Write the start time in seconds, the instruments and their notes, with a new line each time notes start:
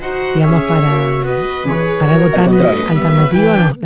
0.00 double bass D#4, viola F#4 C5, oboe F#5
0.42 double bass C#4, viola G#4 C#5, oboe E5
0.85 double bass A#3, viola F#4
1.22 double bass B3, viola B4, oboe D#5
1.63 double bass E3, viola G#4, oboe C#5
2.08 double bass F#3, viola F#4 A#4
2.49 double bass B3, viola B4, oboe D#5
2.71 double bass A3
2.86 double bass G3, viola B3
2.94 oboe E5
3.14 double bass F#3
3.30 double bass E3, viola E4, oboe G5
3.55 viola D4